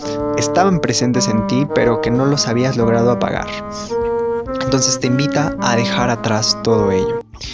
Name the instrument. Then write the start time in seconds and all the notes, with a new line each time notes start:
bassoon
0.00 D3
1.12 G3
1.67 D#3
2.20 G#3
2.78 G3
3.34 G#3
3.88 A#3
4.45 C4
5.01 C#4
5.57 G3
6.13 G#3
6.67 A#3